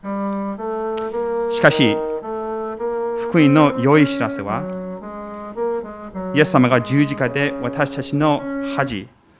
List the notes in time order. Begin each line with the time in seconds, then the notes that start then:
0.03 G3
0.57 A3
1.11 A#3
1.67 D#3
2.21 A3
2.78 A#3
3.36 C4
3.88 C#4
4.47 F#3
5.00 G#3
5.54 A#3
5.82 G#3
6.14 F#3
6.66 G#3
7.24 C#3
8.35 C#4